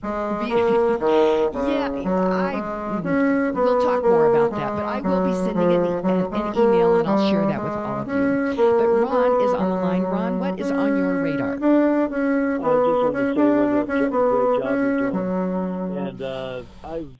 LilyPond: \new Staff \with { instrumentName = "bassoon" } { \time 4/4 \tempo 4 = 119 gis4 ais4 dis4 cis4 | fis4 gis4 cis'4 b4 | ais4 gis4 fis4 f4 | fis8 gis8 ais4 g4 gis4 |
cis'4 ais4 b4 fis4~ | fis4 cis'2 d'4 | cis'4 b4 cis'8 d'4 cis'8 | b4 cis'4 fis2 | }